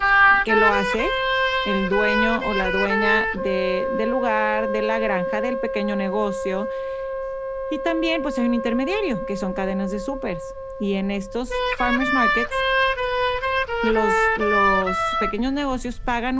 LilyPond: \new Staff \with { instrumentName = "oboe" } { \time 4/4 \tempo 4 = 125 g'4 a'8 b'8 c''2 | b'4 c''8 b'8 a'4 c''4~ | c''1~ | c''1~ |
c''1~ | c''1 | b'8 cis''8 d''4 c''4 b'4 | c''8 ais'8 a'4 d''4 e''4 | }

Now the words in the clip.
que lo hace, el dueño o la dueña de, del lugar, de la granja, del pequeño negocio. Y también, pues hay un intermediario, que son cadenas de supers. Y en estos farmers markets, los, los pequeños negocios pagan